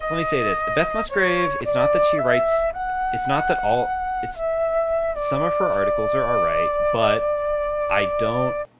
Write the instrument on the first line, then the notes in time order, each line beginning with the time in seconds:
flute
0.00 D#5
1.09 C#5
1.64 D5
2.18 E5
2.72 F#5
4.35 E5
5.14 D5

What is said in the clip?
let me say this beth musgrave it's not that she writes it's not that all it's some of her articles are all right but i don't